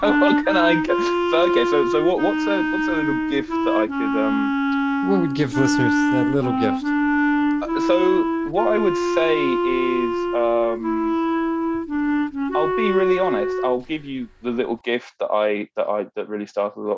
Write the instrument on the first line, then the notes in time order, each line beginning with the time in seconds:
clarinet
0.01 D4
0.43 D#4
0.86 F4
2.15 D#4
3.47 E4
3.87 C#4
5.50 D4
6.38 C4
6.80 D4
7.64 E4
8.54 F4
10.80 E4
11.86 D4
12.30 C#4
12.49 F#4